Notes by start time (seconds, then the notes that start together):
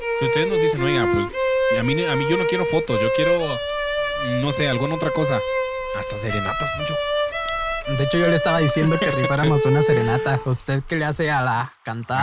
0.00 A#4
0.49 A4
0.77 F4
1.33 C5
1.81 A#4
2.88 C5
3.39 D5
4.47 C5
6.28 E5
6.79 D5
7.31 E5
7.84 D5
8.85 C#5
9.40 A4